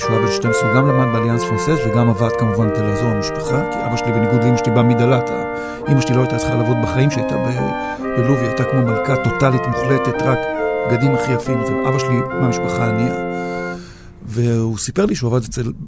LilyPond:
<<
  \new Staff \with { instrumentName = "trumpet" } { \time 4/4 \tempo 4 = 139 d''4 f''4 d''4 c''4~ | c''4 d''4 dis''2 | f''1~ | f''4. g''2~ g''8~ |
g''8 gis''4 g''4 dis''4.~ | dis''8 f''4. dis''8 d''4 g''8~ | g''8 f''2 e''4.~ | e''8 f''2.~ f''8 | }
  \new Staff \with { instrumentName = "horn" } { \time 4/4 ais'4 c''4. ais'8 a'4 | c''4 ais'2.~ | ais'1~ | ais'1~ |
ais'8 c''4 d''4 c''4.~ | c''4. ais'8 a'8 ais'4.~ | ais'8 c''4 ais'4 g'4.~ | g'8 a'2.~ a'8 | }
  \new Staff \with { instrumentName = "trombone" } { \time 4/4 g'4 f'2.~ | f'2 g'2 | d'1~ | d'4. dis'2~ dis'8~ |
dis'4. d'4 g'4.~ | g'8 c'4 f'2 dis'8~ | dis'4. d'4 c'4.~ | c'1 | }
  \new Staff \with { instrumentName = "tuba" } { \time 4/4 g4 a4 ais4 f4 | a4 ais4 dis2 | ais1~ | ais4. dis'2 d'8~ |
d'8 c'4 b4 c'4. | ais8 a8 g8 f4 ais16 c'8. dis'8~ | dis'8 a4 ais4 c'4 c8~ | c8 f2.~ f8 | }
>>